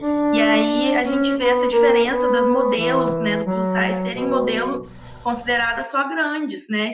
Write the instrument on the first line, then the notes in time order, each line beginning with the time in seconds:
bassoon
0.00 D4
1.04 C#4
1.39 B3
1.71 A#3
2.09 B3
2.77 E3
3.45 F#3
4.13 B2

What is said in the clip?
E aí a gente vê essa diferença das modelos né, do plus size serem modelos consideradas só grandes, né?